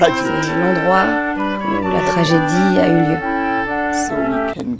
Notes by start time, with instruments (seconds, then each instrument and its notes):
0.00 bassoon C4, clarinet E4, oboe C5, flute G5
0.23 oboe A#4
0.46 bassoon C#4, oboe A4
0.90 clarinet D4, bassoon D4, flute F#5
1.35 bassoon G3, oboe B4, flute B5
1.59 clarinet E4, oboe C#5
1.81 bassoon F#3, clarinet F#4, oboe D5, flute A5
2.28 bassoon B3, clarinet D4, flute G5
2.49 bassoon C#4
2.74 bassoon D4, oboe A4, flute F#5
3.18 bassoon C#4, clarinet E4, flute G5
3.65 bassoon D4, clarinet D4, flute F#5
4.07 bassoon A3, clarinet C#4, flute E5
4.30 oboe G4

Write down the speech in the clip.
C'est l'endroit où la tragédie a eu lieu. So we can